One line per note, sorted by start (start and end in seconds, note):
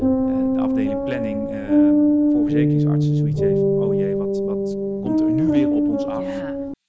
0.00 0.84 C4
0.84 1.67 C#4
1.67 2.48 D4
2.48 3.32 D3
3.37 5.05 G3
5.05 5.47 D#4
5.48 5.89 D4
5.89 6.74 C#4